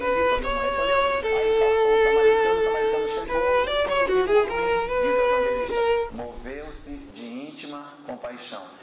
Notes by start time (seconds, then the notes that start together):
0.00 B4
0.43 C#5
1.22 A4
3.28 B4
3.67 D5
3.88 C#5
4.08 F#4
4.27 G#4
4.49 A#4
4.88 B4
5.68 A#4